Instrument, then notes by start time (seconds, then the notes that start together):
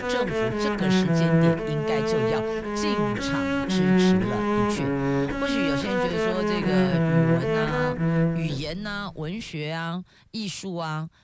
cello
0.00 B3
0.29 A3
0.52 G#3
0.79 F#3
1.05 E3
1.58 A3
2.63 G#3
3.17 C#4
3.67 F#3
4.23 G#3
4.75 C#3
5.31 C#4
5.84 B3
6.11 A3
6.35 G#3
6.64 F#3
6.90 E3
7.41 A3
7.69 B3
7.97 E3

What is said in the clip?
政府这个时间点应该就要进场支持了。的确，或许有些人觉得说这个语文啊、语言啊、文学啊、艺术啊。